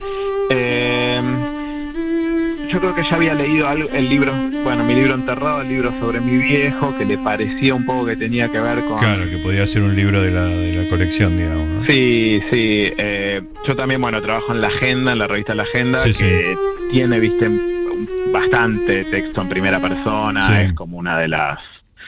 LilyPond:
\new Staff \with { instrumentName = "viola" } { \time 4/4 \tempo 4 = 93 g'4 d'2 e'4 | d'2 c'4 d'4 | c'1~ | c'4 d'4 dis'2~ |
dis'1~ | dis'4 gis'2. | ais'4 gis'8 g'8 f'2 | fis'4 f'8 dis'8 cis'2 | }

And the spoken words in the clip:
Eh, yo creo que ya había leído algo, el libro, bueno, mi libro enterrado, el libro sobre mi viejo, que le parecía un poco que tenía que ver con... Claro, que podía ser un libro de la, de la colección, digamos. Sí, sí. Eh, yo también, bueno, trabajo en La Agenda, en la revista La Agenda, que tiene, viste, bastante texto en primera persona, es como una de las